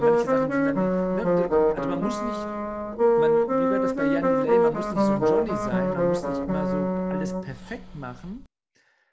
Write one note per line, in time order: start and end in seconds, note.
0.00 0.25 A#3
0.26 0.48 C4
0.48 0.73 C#4
0.75 1.23 F#3
1.23 1.47 F3
1.49 1.74 D#3
1.75 1.99 C#3
1.99 2.97 G#3
2.97 3.47 A#3
3.47 3.95 C4
3.95 4.20 C#4
4.21 4.46 C4
4.46 4.71 A#3
4.73 4.94 G#3
4.94 5.19 G3
5.19 5.44 D#3
5.48 5.71 G#3
5.71 5.95 F#3
5.95 6.20 F3
6.21 6.46 C#3
6.47 7.46 F#3